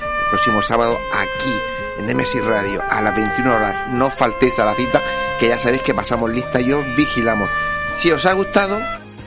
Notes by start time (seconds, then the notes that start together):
0.00 D5
0.71 C5
2.12 B4
2.78 G4
4.16 C5
6.25 D5
8.66 E5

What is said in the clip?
el próximo sábado aquí en Nemesis Radio a las 21 horas. No faltéis a la cita, que ya sabéis que pasamos lista y os vigilamos. Si os ha gustado,